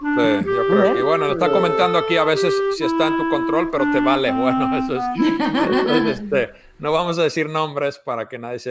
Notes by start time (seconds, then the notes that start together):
0.00 D4
0.44 G4
1.39 A4
2.32 G4
2.77 E4
3.73 D4
4.23 C4
4.92 B3
5.15 E4
5.40 D#4
5.54 E4
5.64 F#4
5.88 E4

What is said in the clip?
sí, yo creo que, bueno, nos está comentando aquí a veces si está en tu control, pero te vale. Bueno, eso es, eso es, este, no vamos a decir nombres para que nadie se